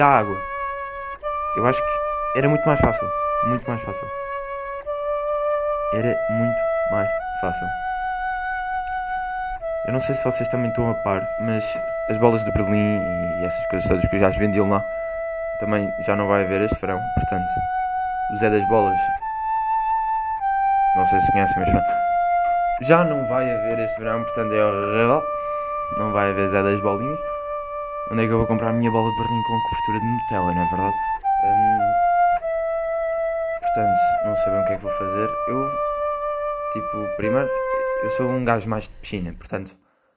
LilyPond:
\new Staff \with { instrumentName = "flute" } { \time 4/4 \tempo 4 = 50 cis''4 d''4 e''8 d''8 cis''4 | d''4 e''4 fis''2 | e''1~ | e''2 fis''4. g''8 |
a''4 g''4 f''4 e''4 | d''1 | ais''4 a''4 g''8 f''8 e''4 | f''8 e''8 d''2 c''4 | }